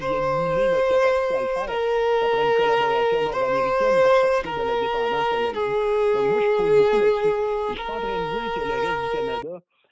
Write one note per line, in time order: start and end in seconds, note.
0.00 1.67 C5
1.67 3.32 A#4
3.32 4.43 C5
4.44 5.53 A#4
5.53 7.75 G#4
7.77 9.42 A#4